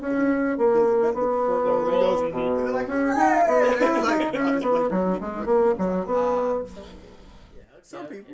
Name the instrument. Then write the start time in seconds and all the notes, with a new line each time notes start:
bassoon
0.00 C#4
0.57 A#3
1.14 B3
2.31 B2
2.87 C#4
3.15 D#4
3.47 B3
3.79 E4
4.05 D#4
4.33 C#4
4.61 B3
4.90 F#3
5.20 G#3
5.45 A#3
5.78 F#3
6.06 B3